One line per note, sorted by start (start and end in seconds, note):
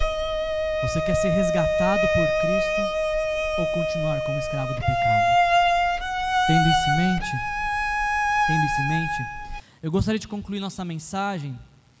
0.00 4.80 D#5
4.81 6.00 F5
6.00 7.20 F#5
7.20 9.60 G#5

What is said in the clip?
Você quer ser resgatado por Cristo ou continuar como escravo do pecado? Tendo isso em mente, tendo isso em mente, eu gostaria de concluir nossa mensagem